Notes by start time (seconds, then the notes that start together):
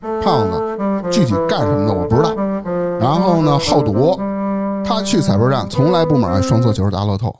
0.02 A3
0.77 G3
1.02 F3
1.29 E3
1.57 D3
2.09 A3
2.35 G3
2.64 F3
3.13 G3
3.39 E3
3.65 D3
3.91 C3
4.16 G3
5.72 B3
6.24 C4